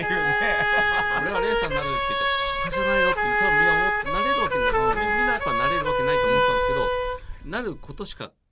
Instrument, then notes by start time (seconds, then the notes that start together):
oboe
0.00 G#4
1.33 A#4
1.70 C5
1.80 C#5
2.71 C5
3.15 G#4
4.05 C#5
4.50 B4
4.72 A4
4.95 G#4
5.40 C#5
5.84 B4